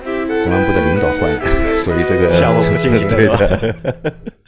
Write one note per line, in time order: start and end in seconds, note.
0.00 0.46 C4
0.00 0.95 E4
0.00 0.28 G4
0.00 0.27 E5
0.28 0.49 A4
0.28 0.50 F#5
0.49 0.72 B3
0.49 1.18 B4
0.49 0.95 G5
0.73 0.95 A3
0.95 1.40 B3
0.95 1.41 D#4
0.95 1.40 F#5
1.19 1.40 A4
1.40 1.85 C4
1.40 1.89 E4
1.40 1.63 G4
1.40 1.85 E5
1.63 1.86 A4
1.87 2.28 B3
1.87 2.33 F#4
1.87 3.26 B4
1.87 2.33 D#5
2.28 3.20 E3
2.28 3.25 G#4
2.36 3.27 E5